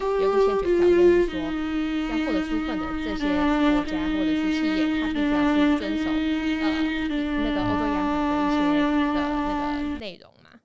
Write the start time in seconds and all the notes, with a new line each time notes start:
0.00 G4
0.64 F4
1.27 D#4
3.20 D4
3.86 D#4
5.14 D4
5.81 D#4
7.09 D4